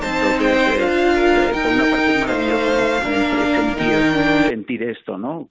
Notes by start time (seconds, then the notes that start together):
0.00 C4 D#4 C5 A5
0.40 G5
0.76 D4 F4 F5
1.15 A#4
1.51 D#4 G5
2.26 A3 C5 F5
3.02 A#3 D4 A#4
3.76 D#3 D#4 G5
4.13 D4